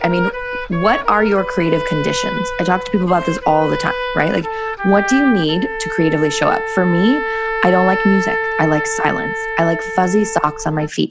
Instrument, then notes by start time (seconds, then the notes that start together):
oboe
0.00 A#4
0.32 B4
0.71 C#5
1.04 A#4
1.36 B4
3.07 C5
3.41 B4
4.43 A4
4.77 G4
5.47 A4